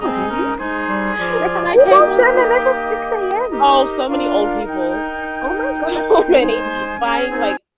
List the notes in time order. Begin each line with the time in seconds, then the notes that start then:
0.00 G#2 C4 D#4 G#4
0.28 C#4 A#4
0.58 G#3 D#4 G#4 C5
0.87 G3
1.17 F3 F4 D5
1.74 D#3 A#3 G4 D#5
3.48 D#4 G4 A#4
4.07 D4 F4 F5
4.64 D#4 G5
5.81 D#3
6.40 G#3 C5 G#5
6.97 C#4
7.03 G#4
7.27 C4 D#4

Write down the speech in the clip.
really? Like And I came to M&S at six a.m. Oh, so many old people Oh my god, that's so many buying like